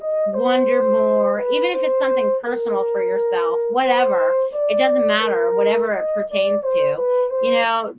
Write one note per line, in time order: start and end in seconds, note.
0.00 0.33 D#5
0.33 1.37 C5
1.37 1.72 B4
1.72 2.42 C5
2.43 3.81 A#4
3.81 4.51 C5
4.52 5.19 D5
5.19 5.89 A#4
5.92 6.27 D#5
6.30 6.63 D5
6.63 6.95 C5
6.95 7.30 B4
7.30 7.64 C5